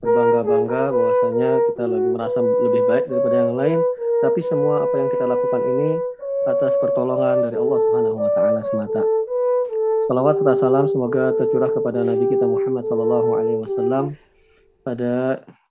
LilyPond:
\new Staff \with { instrumentName = "horn" } { \time 4/4 \tempo 4 = 136 ais'4 gis'8 ais'8 b'4 ais'4 | fis'4 b'2 cis''4 | b'4 ais'4 b'2~ | b'2 cis''2 |
d''4 a'4. d''4 cis''8 | a'4 b'4 a'4 g'4~ | g'4 a'2 g'4~ | g'4 a'2 g'8. f'16 | }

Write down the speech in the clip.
berbangga-bangga bahwasanya kita lebih merasa lebih baik daripada yang lain, tapi semua apa yang kita lakukan ini atas pertolongan dari Allah Subhanahu wa taala semata. Salawat serta salam semoga tercurah kepada Nabi kita Muhammad sallallahu alaihi wasallam pada